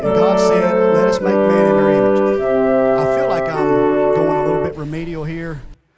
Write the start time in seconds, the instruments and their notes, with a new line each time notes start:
0.00 bassoon F#3, horn A3, clarinet A4, flute D5
0.61 flute C5
1.20 bassoon G3, horn D4, clarinet G4, flute B4
2.37 bassoon C3, horn C4, flute E5
3.53 bassoon D3, horn D4, clarinet F#4, flute A4